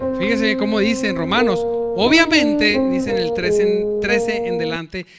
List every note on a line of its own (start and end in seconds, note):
0.00 1.34 C4
1.36 2.04 A#3
2.05 2.35 D#4
2.35 2.69 D4
2.73 3.07 C4
3.07 3.41 A#3
3.42 4.08 G#3
4.08 4.76 A#3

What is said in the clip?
Fíjese cómo dice en Romanos. Obviamente, dice en el 13 en, 13 en delante,